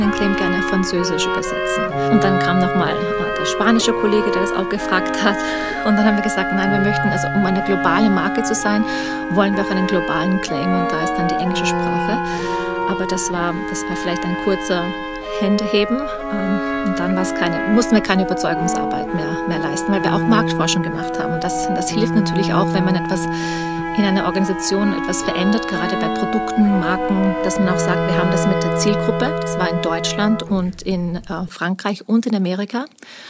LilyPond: <<
  \new Staff \with { instrumentName = "flute" } { \time 4/4 \tempo 4 = 63 cis''4. dis''8 f''4 dis''4 | cis''4 dis''4 f''2~ | f''8 fis''8 gis''2 f''8 fis''8 | gis''4 ais''4 gis''2 |
dis''4 e''2 fis''4 | gis''2 fis''4 gis''4~ | gis''2. fis''4~ | fis''8 e''2.~ e''8 | }
  \new Staff \with { instrumentName = "oboe" } { \time 4/4 gis'4 ais'8 c''8 cis''4 c''4 | ais'4 gis'2.~ | gis'2 c''4 cis''4 | b'4 ais'4 c''2~ |
c''4 cis''4 gis'4 b'4~ | b'1~ | b'2 cis''2 | b'1 | }
  \new Staff \with { instrumentName = "clarinet" } { \time 4/4 f'4 fis'4 gis'4. fis'8 | f'4 dis'4 cis'2~ | cis'4 dis'2 cis'8 dis'8 | f'2 dis'2 |
gis'2 e'4 dis'4 | e'2~ e'8 dis'8 e'4~ | e'1 | dis'4 gis'2. | }
  \new Staff \with { instrumentName = "double bass" } { \time 4/4 cis'4 fis4 cis4 gis4 | ais4 c'4 cis'4 cis4 | cis'4 c'4 gis4 ais4 | f4 fis4 gis2~ |
gis4 cis'2 b8 a8 | gis8 fis8 e4 b4 e4~ | e4 e'8 dis'8 cis'8 b8 a4 | b4 e2. | }
>>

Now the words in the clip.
den Claim gerne französisch übersetzen. Und dann kam nochmal äh, der spanische Kollege, der das auch gefragt hat. Und dann haben wir gesagt, nein, wir möchten, also um eine globale Marke zu sein, wollen wir auch einen globalen Claim. Und da ist dann die englische Sprache. Aber das war, das war vielleicht ein kurzer Hände heben. Ähm, und dann keine, mussten wir keine Überzeugungsarbeit mehr, mehr leisten, weil wir auch Marktforschung gemacht haben. Und das, das hilft natürlich auch, wenn man etwas in einer Organisation etwas verändert, gerade bei Produkten, Marken, dass man auch sagt, wir haben das mit der Zielgruppe, das war in Deutschland und in äh, Frankreich und in Amerika,